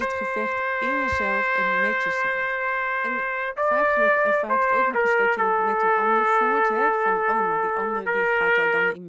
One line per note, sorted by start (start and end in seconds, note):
0.00 3.55 C5
3.57 4.46 D5
4.48 4.93 C5
4.94 5.37 A#4
5.37 8.05 A4
8.05 8.95 A#4